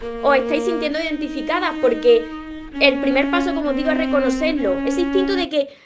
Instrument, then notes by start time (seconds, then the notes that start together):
viola
0.01 A#3
0.90 D#4
2.72 C#4
3.64 C4
4.56 C#4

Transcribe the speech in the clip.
os estáis sintiendo identificadas, porque el primer paso, como digo, es reconocerlo. Ese instinto de que